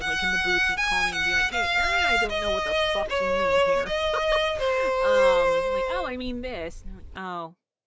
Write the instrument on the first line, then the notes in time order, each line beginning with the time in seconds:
violin
0.00 F#5
0.77 G#5
1.12 F#5
1.51 F5
2.29 D#5
3.09 C#5
3.85 D#5
4.58 C5